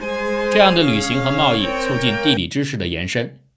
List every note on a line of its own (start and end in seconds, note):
0.00 0.80 G#3
0.00 1.62 G#4
0.00 0.79 C5
0.00 0.80 G#5
0.79 1.59 C#4
0.79 2.37 C#5
0.79 1.60 F5
1.59 1.99 C4
1.59 2.37 A#4
1.59 2.37 G5
2.00 2.37 A#3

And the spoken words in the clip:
这样的旅行和贸易促进地理知识的延伸，